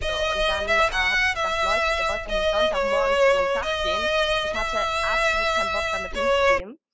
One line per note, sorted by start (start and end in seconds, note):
0.01 0.67 D#5
0.67 0.90 E5
0.92 1.35 F#5
1.35 2.26 E5
2.28 2.73 D#5
2.73 3.62 C#5
3.62 4.53 D#5
4.53 6.12 E5
6.14 6.60 C#5